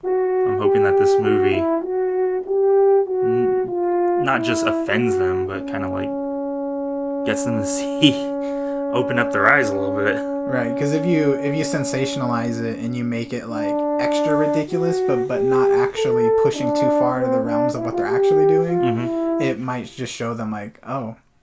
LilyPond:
\new Staff \with { instrumentName = "horn" } { \time 4/4 \tempo 4 = 98 fis'4 g'4 fis'8 e'8 fis'4 | g'4 fis'4 f'4 e'4 | fis'4 cis'2.~ | cis'1~ |
cis'1~ | cis'2 d'2 | fis'4 g'4 a'4 d'4 | c'8 d'8 e'16 f'16 g'4 f'8 e'4 | }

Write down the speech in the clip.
I'm hoping that this movie n- not just offends them, but kind of like gets them to see, open up their eyes a little bit. Right, because if you if you sensationalize it and you make it like extra ridiculous, but but not actually pushing too far to the realms of what they're actually doing, Mhm. it might just show them like, oh,